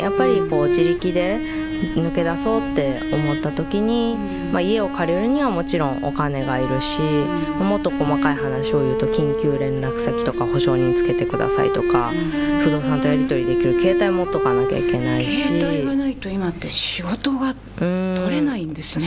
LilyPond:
\new Staff \with { instrumentName = "viola" } { \time 4/4 \tempo 4 = 122 g'4 f'4 dis'2 | cis'2 dis'4 cis'4~ | cis'1~ | cis'4 d'2. |
cis'4 a2. | ais4 f'2 g'4 | f'8 dis'8 d'4 c'4 f'4~ | f'4 g'4 f'8 dis'8 d'4 | }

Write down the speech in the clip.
やっぱりこう自力で抜け出そうって思った時に、うん、まあ、家を借りるにはもちろんお金がいるし、うん、もっと細かい話を言うと緊急連絡先とか保証人つけてくださいとか、うん、不動産とやり取りできる携帯持っとかなきゃいけないし携帯がないと今って仕事が取れないんですね。